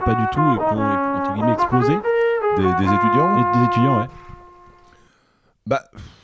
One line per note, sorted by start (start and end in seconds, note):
0.00 0.36 F#4
0.36 0.56 F4
0.59 0.76 D#4
0.76 1.37 C#4
1.40 1.58 D#4
1.58 1.68 F4
1.71 1.79 F#4
1.79 2.00 G#4
2.03 2.41 A#4
2.41 2.61 G#4
2.62 2.83 F#4
2.85 4.08 F4